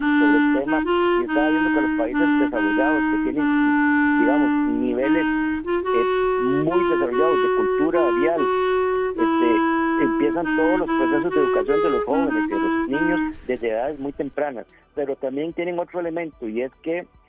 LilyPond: \new Staff \with { instrumentName = "clarinet" } { \time 4/4 \tempo 4 = 144 d'4. dis'8 f'4 dis'4~ | dis'4 d'4 dis'2 | d'1 | dis'4. f'8 fis'2 |
f'4 fis'2 f'4 | fis'2 e'2~ | e'4 dis'4 e'4 fis'4 | gis'4 cis'8 dis'8 e'4 dis'4 | }